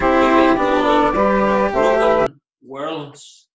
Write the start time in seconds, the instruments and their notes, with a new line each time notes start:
0.00 bassoon C4, cello E4, saxophone G4, flute C5
0.56 bassoon B3, cello D4, flute D5
0.84 saxophone A4
1.13 bassoon G3, cello G4, saxophone B4
1.72 bassoon A3, saxophone C5, flute E5
1.98 saxophone B4